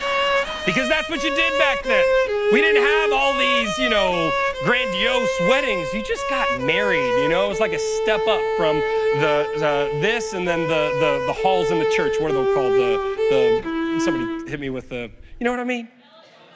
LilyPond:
\new Staff \with { instrumentName = "violin" } { \time 4/4 \tempo 4 = 132 cis''4 dis''4. cis''4. | c''4 gis'2 cis''4 | dis''4 cis''4 c''2~ | c''4. cis''4 b'4.~ |
b'8 a'2.~ a'8~ | a'2. b'4~ | b'4 a'2 g'4~ | g'4 a'4 e'2 | }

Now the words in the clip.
because that's what you did back then. We didn't have all these, you know, grandiose weddings. You just got married, you know? It was like a step up from the, the this and then the, the, the halls in the church. What are they called? The, the, somebody hit me with the, you know what I mean?